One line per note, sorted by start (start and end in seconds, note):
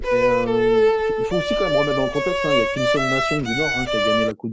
0.03 0.46 B4
0.46 1.30 A4
1.30 2.13 D5
2.13 2.76 C#5
2.76 2.96 D5
2.96 3.39 E5
3.45 3.86 F#5
3.86 4.29 D5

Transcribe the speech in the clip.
Et euh, il, faut, aussi quand même remettre dans le contexte. Hein, il n'y a qu'une seule nation du Nord hein, qui a gagné la Coupe